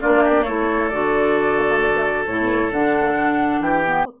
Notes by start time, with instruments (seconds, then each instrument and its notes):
0.00 bassoon A#3, clarinet D4, oboe F4, flute D5
0.23 oboe G4
0.44 bassoon A3, clarinet E4, oboe A4, flute C#5
0.89 bassoon D3, clarinet F#4, flute D5
2.26 bassoon A2, clarinet E4, flute C#5
2.71 bassoon D3, clarinet D4, flute F#5
3.60 bassoon E3, oboe G4, flute G5
3.85 clarinet B3